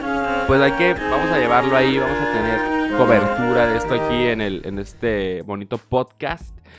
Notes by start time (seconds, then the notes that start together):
0.00 C#4 G#4 F5
0.24 C4
0.47 A#3 A#4 G5
0.97 C4 D#4 G#4 G#5
1.44 C#4 A#5
1.69 D#4
1.91 D4 F4 A#4 G#5
2.41 D#4 G5
2.67 D#4
2.88 G#3 C5 F5
3.15 D4
3.28 C4
3.36 A#3 D4 A#4
3.83 D#3 G4 D#5